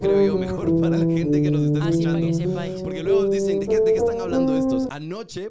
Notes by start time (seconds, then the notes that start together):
0.01 G3
0.31 F#3
0.62 E3
1.22 D3
1.82 E3
2.43 F#3
3.05 G3
3.67 A3
3.98 A#3
4.31 C4